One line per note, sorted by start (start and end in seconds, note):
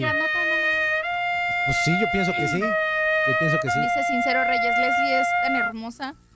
0.03 1.02 D#5
1.02 2.59 F5
2.60 3.65 D#5
3.66 5.72 F5